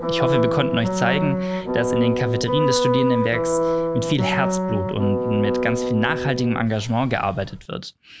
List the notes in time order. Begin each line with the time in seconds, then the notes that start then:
0.00 E3
0.81 F#3
1.64 B2
2.45 B3
3.31 E3
4.17 F#3
4.95 B2